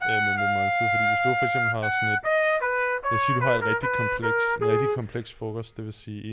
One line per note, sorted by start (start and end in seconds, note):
0.00 0.37 F#5
0.37 1.78 F5
1.81 2.22 F#5
2.23 2.60 D#5
2.60 3.01 B4
3.03 3.40 C#5
3.40 3.60 B4
3.61 3.81 A#4
3.81 4.22 B4
4.22 4.61 A#4
4.61 5.01 G#4